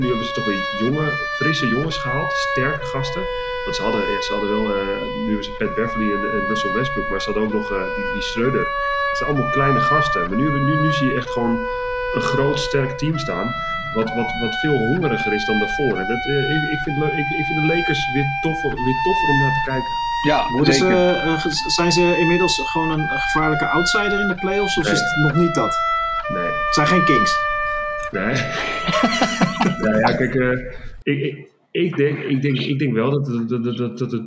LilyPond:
\new Staff \with { instrumentName = "oboe" } { \time 4/4 \tempo 4 = 64 cis''4 d''4 cis''4 b'4~ | b'2 cis''2 | b'4 cis''4 d''4 cis''4 | b'2 e''4 fis''4 |
g''4 fis''4 g''2 | a''4 ais''4 g''4 a''4~ | a''8 g''8 f''4 g''8 f''8 e''4 | d''2 e''2 | }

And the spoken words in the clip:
Nu hebben ze toch weer jonge, frisse jongens gehaald, sterke gasten. Want ze hadden, ja, ze hadden wel, eh, nu hebben ze Pat Beverly en, en Russell Westbrook, maar ze hadden ook nog eh, die, die Schreuder. Dat zijn allemaal kleine gasten. Maar nu, nu, nu zie je echt gewoon een groot, sterk team staan, wat, wat, wat veel hongeriger is dan daarvoor. En dat, eh, ik, vind, ik, ik vind de Lakers weer toffer, weer toffer om naar te kijken. Ja, Worden ze, zeker. eh, zijn ze inmiddels gewoon een, gevaarlijke outsider in de playoffs? Of Nee. is het nog niet dat? Nee, Het zijn geen Kings. Nee. nee, ja, kijk, eh, ik, ik, ik, denk, ik, denk, ik denk wel dat, dat, dat, dat, dat de